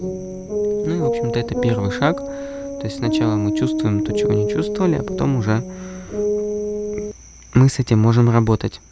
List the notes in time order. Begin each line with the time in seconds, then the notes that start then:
0.00 F#3
0.48 G#3
0.99 A#3
1.53 B3
2.00 C#4
3.03 D#4
4.08 G#3
5.06 F#3
6.11 G#3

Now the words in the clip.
Ну и, в общем-то, это первый шаг. То есть сначала мы чувствуем то, чего не чувствовали, а потом уже мы с этим можем работать.